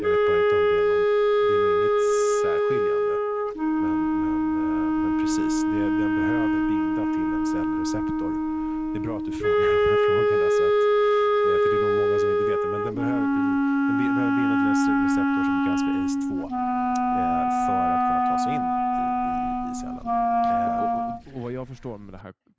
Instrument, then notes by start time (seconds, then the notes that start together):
clarinet
0.00 G#4
3.54 D#4
9.40 G#4
12.93 C#4
16.47 B3
20.02 A#3